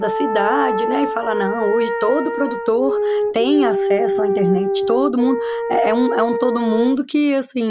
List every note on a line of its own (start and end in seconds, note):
0.00 1.20 A4
1.20 2.72 A#4
2.73 3.34 G#4
3.36 5.16 G4
5.16 6.98 A#4